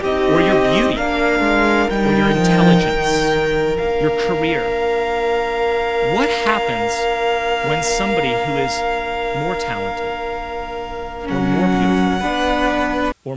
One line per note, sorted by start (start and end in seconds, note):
0.00 0.96 C4
0.00 0.96 D#4
0.00 0.94 G4
0.00 0.96 D#5
0.95 1.39 A#3
0.95 1.90 D4
0.95 12.19 A#4
0.95 1.89 F5
1.39 1.86 G#3
1.89 2.35 G3
1.89 3.75 D#4
1.89 3.77 G5
2.35 2.81 F3
2.84 3.78 D#3
3.75 11.29 A#3
3.75 11.25 D4
3.75 11.27 F5
11.25 12.21 F#3
11.25 12.19 C#4
11.25 13.12 F#5
12.19 13.12 B3
12.19 13.12 D4
12.19 13.12 B4